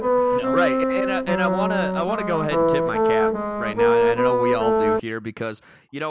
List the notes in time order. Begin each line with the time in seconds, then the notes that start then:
0.00 B3
0.41 C4
1.26 F#3
2.06 G#3
2.49 E3
2.92 A3
3.32 G#3
3.75 A#3
4.15 B3
4.58 A3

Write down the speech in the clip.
No, Right, uh, and I, and I want to I want to go ahead and tip my cap right now, and I know we all do here because you know